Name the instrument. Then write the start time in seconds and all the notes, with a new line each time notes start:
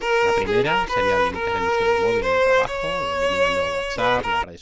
violin
0.00 A#4
0.46 G#4
0.64 A#4
0.88 B4
1.34 A#4
2.22 C5
2.66 C#5
3.97 B4
4.23 A#4